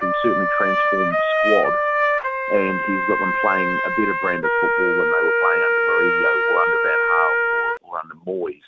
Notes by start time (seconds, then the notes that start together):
0.00 D5
1.11 D#5
1.64 D5
2.23 C5
4.43 A#4